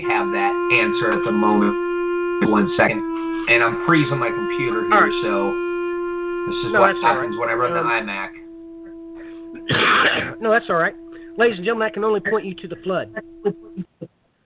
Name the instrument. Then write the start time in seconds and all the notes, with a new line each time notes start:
clarinet
0.00 F4
2.88 E4
3.50 F4
8.05 E4